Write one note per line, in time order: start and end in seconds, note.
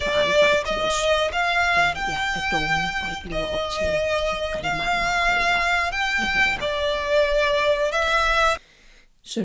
0.00 0.64 D5
0.65 1.31 D#5
1.32 1.94 F5
1.94 3.26 G5
3.31 4.62 D#5
4.62 5.91 F5
5.91 6.57 G5
6.60 7.91 D5
7.91 8.57 E5